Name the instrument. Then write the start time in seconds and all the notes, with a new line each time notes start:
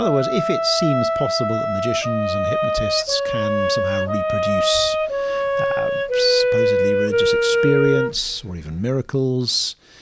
clarinet
0.00 E5
2.01 D#5
3.07 C#5
4.07 D#5
5.09 C#5
6.09 B4
7.10 A#4